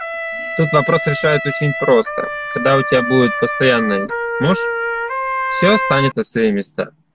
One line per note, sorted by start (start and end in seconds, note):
0.00 2.03 E5
2.05 4.08 D5
4.09 5.09 A#4
5.09 6.11 C5